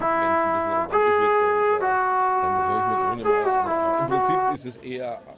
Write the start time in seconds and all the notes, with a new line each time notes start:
0.00 E4
0.92 G#4
1.80 F#4
3.24 G#4
3.44 F#4
3.66 E4
4.10 F#4